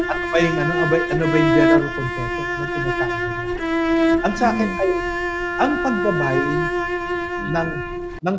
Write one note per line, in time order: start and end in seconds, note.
0.00 1.19 F4
1.20 1.78 E4
1.78 3.57 F4
3.58 4.17 E4
4.17 8.18 F4